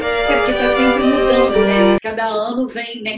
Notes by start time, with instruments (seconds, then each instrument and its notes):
0.00 cello A#3, viola A#4, violin D5 F5
0.26 viola G#4
0.51 cello B3, viola G4, violin G5
0.75 violin F5
1.01 cello C4, violin D#5
1.25 violin C5
1.50 cello G3, violin A#4 D5
1.75 viola F4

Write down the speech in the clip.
É porque está sempre mudando, né? Cada ano vem, né?